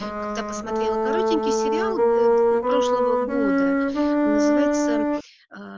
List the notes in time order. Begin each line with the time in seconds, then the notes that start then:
0.00 G#3
0.66 A3
1.96 A#3
2.61 B3
3.26 C#4
3.94 D4